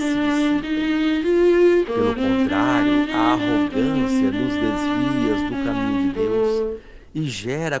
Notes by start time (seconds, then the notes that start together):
0.00 D4
0.63 D#4
1.23 F4
1.88 A#3
2.17 C4
2.48 D4
3.07 D#4
3.38 D4
3.71 C4
4.32 D4
5.51 C#4
6.15 A3